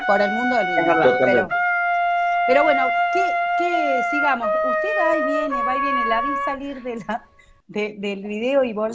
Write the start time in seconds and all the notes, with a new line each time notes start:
0.00 F#5
1.49 F5
4.42 D#5
5.49 C#5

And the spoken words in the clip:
Por el mundo del vino. Pero, pero bueno, que sigamos, usted va y viene, va y viene, la vi salir de la, del video y volví.